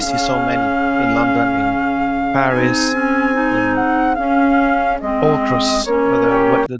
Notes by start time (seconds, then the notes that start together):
0.00 C#3 C#4 G#4 F5
2.48 C4 D#4 G#5
2.92 C#4
3.33 D#4
3.74 F#5
4.14 C#4 F5
5.00 G#3 C4 D#5
5.84 A#3 C#4 C#5
6.28 G4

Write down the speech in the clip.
see so many in London, in Paris, in all across uh, the,